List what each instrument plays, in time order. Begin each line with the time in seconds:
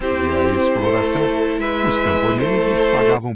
0.00 cello C4, viola E4, violin G4 C5
0.80 cello A3, violin A4
1.57 cello G#3, violin B4 E5
2.38 cello A3, violin A4 C5